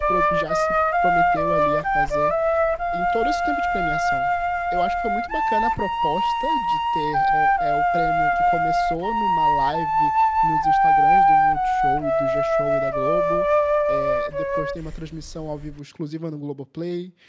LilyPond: \new Staff \with { instrumentName = "flute" } { \time 4/4 \tempo 4 = 130 d''4 dis''4 f''4 d''4 | g''8 d''8 e''4 f''2~ | f''2.~ f''8 a''8~ | a''8 ais''2. g''8~ |
g''8 f''2. ais''8~ | ais''4 a''2 g''4~ | g''4 fis''4 e''2 | d''2. cis''4 | }